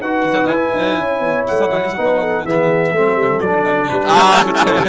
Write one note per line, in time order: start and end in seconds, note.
0.00 0.47 D#4
0.00 0.51 F#4
0.00 0.98 B4
0.00 0.47 F#5
0.47 0.71 E4
0.47 1.96 E4
0.47 1.44 G#5
0.73 0.97 D#4
0.97 1.19 C#4
0.97 1.95 C#5
1.19 1.43 B3
1.47 1.70 A3
1.47 2.45 F#5
1.70 1.94 F#3
1.95 2.44 B3
1.95 2.45 D#4
1.95 2.19 B4
2.19 2.44 A4
2.44 2.91 E3
2.44 2.95 B3
2.44 2.93 G#4
2.44 3.40 E5
2.91 3.15 A3
2.91 3.44 C4
2.91 3.91 A4
3.15 3.39 G3
3.40 3.89 F#3
3.40 4.37 D4
3.40 3.89 D5
3.89 4.63 G3
3.89 4.23 G4
3.89 4.37 B4
4.23 4.35 F#4
4.37 4.86 C#4
4.37 4.86 E4
4.37 4.86 A4
4.63 4.75 A3
4.76 4.86 G3